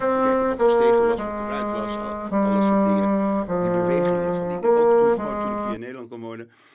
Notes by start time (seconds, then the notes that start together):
0.00 C4
0.58 A#3
1.17 G#3
2.30 G3
3.47 F3
4.62 A#3
5.17 G#3